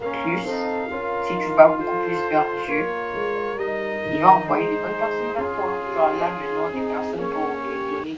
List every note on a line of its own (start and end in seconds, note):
0.00 0.44 A#3
0.00 0.47 C#4
0.00 0.44 A#4
0.00 1.79 F5
0.44 0.89 C4
0.44 0.90 D#4
0.44 0.89 A4
0.90 1.35 C#4
0.90 3.58 F4
0.90 1.79 A#4
1.36 1.77 D#4
1.77 2.67 F4
1.77 2.69 A4
1.77 2.69 C5
2.68 3.12 A#3
2.68 4.49 A#4
2.68 3.58 C#5
3.13 3.55 G#3
3.55 4.00 G3
3.55 5.37 D#4
3.55 4.47 D#5
4.05 4.47 D#3
4.47 5.36 G#3
4.47 5.83 G#4
4.47 5.37 C5
5.37 6.72 C#4
5.37 6.73 F4
5.37 7.17 G#4
5.83 6.26 G4
6.26 7.61 G#4
6.72 7.17 C4
6.72 7.16 D#4
7.16 8.04 A#3
7.16 8.04 C#4
7.16 8.04 C#5
7.61 8.04 G4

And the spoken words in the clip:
plus, si tu vas beaucoup plus vers Dieu, il va envoyer des bonnes personnes vers toi. Genre là maintenant, des personnes pour te donner